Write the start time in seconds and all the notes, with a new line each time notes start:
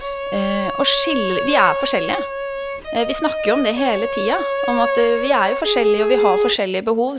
0.00 C#5
2.84 D#5
3.76 C#5
5.62 G#4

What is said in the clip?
eh, å skille Vi er forskjellige. Eh, vi snakker jo om det hele tida, om at eh, vi er jo forskjellige og vi har forskjellige behov.